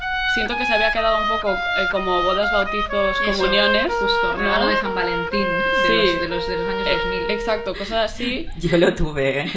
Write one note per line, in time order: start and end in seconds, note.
0.00 0.48 F#5
0.50 0.96 G#5
0.96 1.45 D#5
1.46 1.94 F5
1.94 2.41 D#5
2.41 2.65 F5
2.65 2.89 D#5
2.89 3.37 C#5
3.38 3.87 C5
3.88 4.36 A#4
4.36 4.59 C#5
4.59 4.83 C5
4.84 5.31 A#4
5.31 6.27 C5
6.29 7.75 A#4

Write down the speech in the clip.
Siento que se había quedado un poco eh, como bodas, bautizos, Eso, comuniones. Justo, ¿no? regalo de San Valentín de, Sí. los, de, los, de los años Eh, 2000. exacto, cosas así. Yo lo tuve, ¿eh?